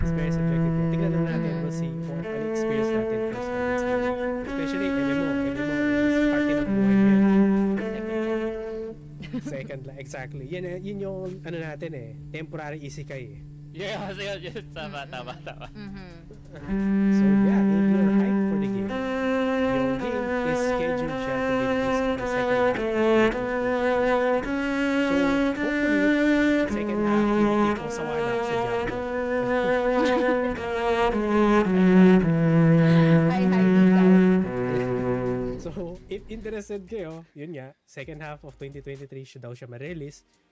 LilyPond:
\new Staff \with { instrumentName = "cello" } { \time 4/4 \tempo 4 = 54 e2 a4 b4 | cis'4 d'4 g4 a4 | d1~ | d2. g4~ |
g4 c'4 b4 c'4 | b8 a8 b4 cis'4 d'4 | gis4 ais4 b4. ais8 | gis8 fis8 e4 fis4 b,4 | }